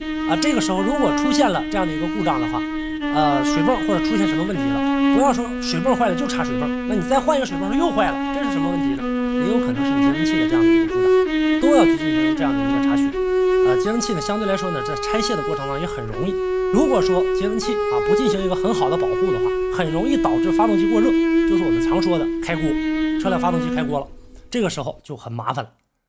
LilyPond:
\new Staff \with { instrumentName = "viola" } { \time 4/4 \tempo 4 = 80 dis'4 d'4 dis'2 | d'4 dis'4 cis'4 b4~ | b2 cis'2 | b4 cis'8 dis'8 e'8 fis'8 dis'8 e'8 |
dis'8 cis'4 fis'4 gis'4.~ | gis'4. fis'2 gis'8~ | gis'8 fis'2 e'4.~ | e'2 dis'4 b4 | }